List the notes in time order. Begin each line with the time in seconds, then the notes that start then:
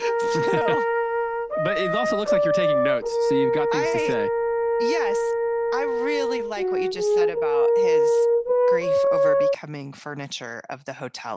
0.00 A#4
1.50 D#5
2.26 D5
3.02 A#4
6.56 F#4
6.94 G#4
7.33 A#4
8.45 B4
8.80 C#5